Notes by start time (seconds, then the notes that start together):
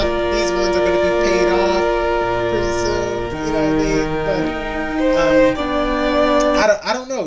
0.00 A#3 F4 A#4 D5
2.21 A#2
3.31 D#3 D#4 G5
4.47 D#4
4.99 C5
5.55 B3 D4 D5